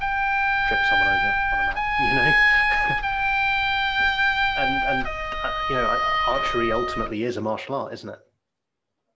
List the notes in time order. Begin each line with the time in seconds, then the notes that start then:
0.00 G5
1.75 G#5
3.02 G5
5.04 D#5